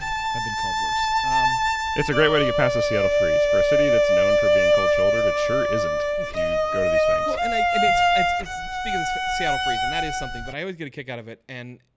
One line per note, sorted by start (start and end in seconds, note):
0.00 2.11 A5
2.12 6.33 D5
6.33 7.36 D#5
7.36 8.42 F5
8.45 10.54 F#5